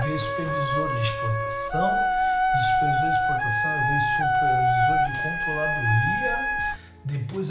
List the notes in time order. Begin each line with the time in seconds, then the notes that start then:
0.00 C#5
1.69 F#5
3.38 G#5
4.21 F#5
5.05 G#5